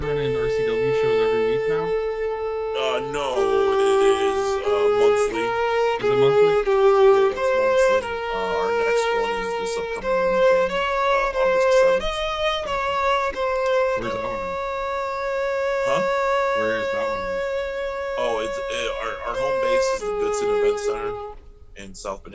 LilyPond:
\new Staff \with { instrumentName = "violin" } { \time 4/4 \tempo 4 = 90 a'1~ | a'4 g'2 gis'4 | ais'4 gis'4 g'4 c''4 | ais'2. c''4 |
cis''4 c''4 dis''4 cis''4 | c''4 cis''2.~ | cis''1~ | cis''4 c''4 gis'2 | }